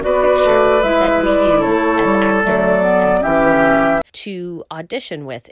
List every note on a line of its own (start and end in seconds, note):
0.00 0.44 B3
0.00 0.80 F#4
0.00 1.60 B4
0.00 0.82 D5
0.44 0.83 A3
0.82 1.63 G#3
0.82 2.43 E4
0.82 1.22 E5
1.24 1.62 D5
1.60 2.04 A3
1.60 3.20 A4
1.60 2.42 C#5
2.04 2.44 G3
2.43 3.23 F#3
2.43 2.81 A3
2.43 3.22 D5
2.81 3.21 B3
3.21 4.02 E3
3.21 4.01 C#4
3.21 4.01 G4
3.21 4.02 E5